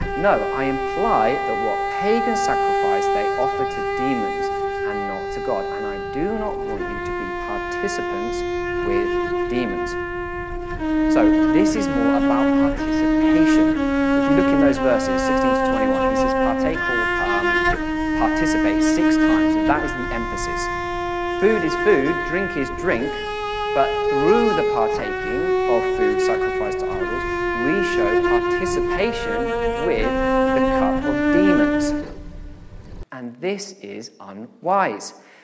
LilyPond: \new Staff \with { instrumentName = "cello" } { \time 4/4 \tempo 4 = 60 g'1~ | g'2~ g'8. f'4~ f'16~ | f'2~ f'8. dis'4 cis'16~ | cis'8. dis'4 cis'4 c'4~ c'16~ |
c'8. f'4 dis'2 f'16~ | f'2. gis'4~ | gis'4 fis'2 f'4~ | f'4 ais4 c'4 d'4 | }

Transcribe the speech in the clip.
No, I imply that what pagans sacrifice they offer to demons and not to God. And I do not want you to be participants with demons. So, this is more about participation. If you look in those verses, 16 to 21, he says partake or um, participate six times. So, that is the emphasis. Food is food, drink is drink, but through the partaking of food sacrificed to idols, we show participation with the cup of demons. And this is unwise